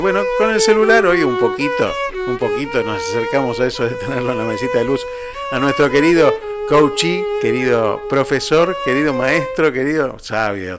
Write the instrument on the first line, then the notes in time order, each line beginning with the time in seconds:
violin
0.00 B4
0.52 A4
0.80 G4
1.06 F#4
1.59 B4
1.85 C#5
2.12 F#4
2.39 G#4
2.63 A#4
3.73 B4
5.33 C#5
5.87 B4
6.14 A4
6.41 G#4
8.54 C#5
9.07 C5